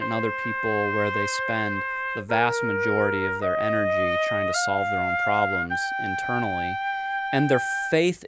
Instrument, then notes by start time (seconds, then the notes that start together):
trumpet
0.00 C5
2.29 A#4
3.41 D#5
4.54 F5
5.69 G5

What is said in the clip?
it in other people where they spend the vast majority of their energy trying to solve their own problems internally and their faith